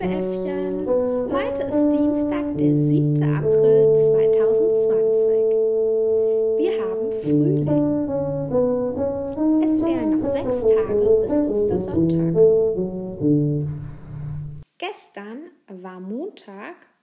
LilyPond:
\new Staff \with { instrumentName = "tuba" } { \time 4/4 \tempo 4 = 141 fis2 b4 cis'4 | d'2 d2 | a1~ | a1~ |
a4 d4 d'4 cis'4 | b4 cis'4 dis'4 e'8 dis'8 | cis'8 b8 a8 gis8 a8 d'8 gis8 fis8 | e4 a4 fis4 d4 | }